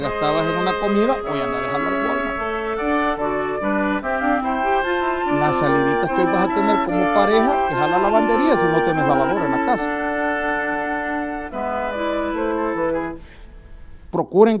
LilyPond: <<
  \new Staff \with { instrumentName = "flute" } { \time 4/4 \tempo 4 = 146 dis''2. e''4~ | e''2~ e''8. fis''4 d''16~ | d''4.~ d''16 e''8 f''8 g''4 a''16~ | a''4.~ a''16 g''2 a''16~ |
a''8. f''4 g''4 a''4~ a''16~ | a''8. g''2 a''4 fis''16~ | fis''1 | e''4 d''4 c''4 b'4 | }
  \new Staff \with { instrumentName = "oboe" } { \time 4/4 c''2. cis''4~ | cis''2~ cis''8. d''4 a'16~ | a'8. b'4 g'4 c''4~ c''16~ | c''8. d''2 c''8 d''8 e''16~ |
e''8. d''4. c''4. d''16~ | d''4.~ d''16 c''8 ais'8 a'4~ a'16~ | a'1 | b'2~ b'8 a'4 gis'8 | }
  \new Staff \with { instrumentName = "clarinet" } { \time 4/4 gis'1~ | gis'4.~ gis'16 a'2 fis'16~ | fis'8. d'4 c'4. g'8 f'16~ | f'2~ f'8. e'4~ e'16~ |
e'8. a'4 g'4 f'4~ f'16~ | f'4.~ f'16 e'2 d'16~ | d'1 | b4 e'2. | }
  \new Staff \with { instrumentName = "bassoon" } { \time 4/4 gis2. cis4 | cis'4.~ cis'16 a4 d'4 d16~ | d8. g4 c'8 d'8 e'4 f'16~ | f'16 e'8 d'8 c'8 ais4 c'4 cis'16~ |
cis'8. d'4 e'4 f'8 e'8 d'16~ | d'16 c'8 ais4 c'4 cis'4 d'16~ | d'1 | gis2 a4 e4 | }
>>